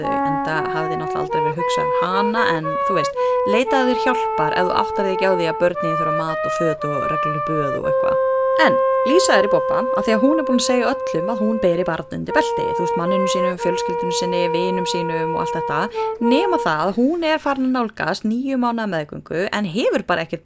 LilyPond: \new Staff \with { instrumentName = "saxophone" } { \time 4/4 \tempo 4 = 115 cis'4 fis'4. ais'8 b'4 | ais'8 b'8 cis''4 b'4 a'4~ | a'2. d''4 | dis''4 d''2 c''4~ |
c''1~ | c''2.~ c''8 ais'8~ | ais'4 c''4 ais'2~ | ais'2~ ais'8 a'8 ais'4 | }